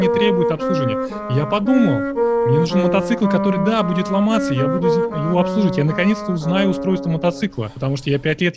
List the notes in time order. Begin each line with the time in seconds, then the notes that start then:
0.00 A#3
0.58 C4
1.09 G#3
1.64 C#4
2.14 A#3
2.68 F3
3.21 G3
3.76 G#3
4.28 C#4
4.55 C4
4.81 A#3
5.09 G#3
5.35 F#3
5.86 G#3
6.40 C#3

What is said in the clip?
не требует обслуживания. Я подумал, мне нужен мотоцикл, который, да, будет ломаться, я буду его обслуживать. Я наконец-то узнаю устройство мотоцикла, потому что я пять лет